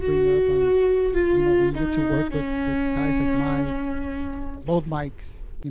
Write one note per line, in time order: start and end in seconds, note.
0.00 1.13 F#4
1.13 1.71 F4
1.75 2.30 D#4
2.30 4.60 C#4